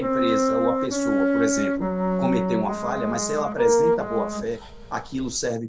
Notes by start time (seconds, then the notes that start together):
0.00 C4
0.89 C#4
1.80 F#3
2.66 G#3
3.57 A#3
3.97 G#3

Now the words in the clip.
empresa ou a pessoa, por exemplo, cometer uma falha, mas se ela apresenta boa-fé, aquilo serve